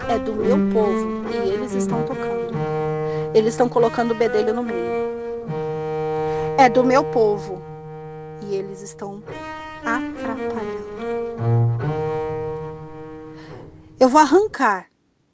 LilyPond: \new Staff \with { instrumentName = "double bass" } { \time 4/4 \tempo 4 = 142 c'4 g4 a4 ais8 gis8 | g8 dis8 ais4 dis2~ | dis4 dis'4 b4 ais4~ | ais4 dis2.~ |
dis1~ | dis2 dis'4~ dis'16 d'8. | c'8 ais8 gis4 ais4 ais,4 | dis1 | }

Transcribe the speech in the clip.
é do meu povo. E eles estão tocando. Eles estão colocando o bedelho no meio é do meu povo e eles estão atrapalhando. Eu vou arrancar